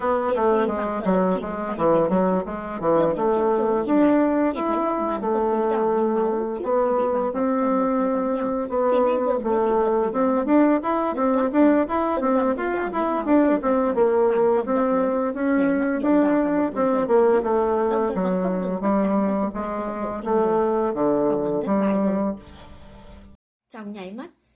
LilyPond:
\new Staff \with { instrumentName = "bassoon" } { \time 4/4 \tempo 4 = 86 b8 a8 gis8 fis8 gis8 e8 fis8 gis8 | e8 a4 d'4 e'4 a8~ | a4. b4 c'4.~ | c'8 b4 a4 c'8 d'8 e'8 |
c'8 d'8 e'8 c'8 f'8 e'8 d'8 c'8 | ais4 c'4 cis'4 d'4 | c'8 ais8 a4 fis4 g4 | gis4 a4 d4 g4 | }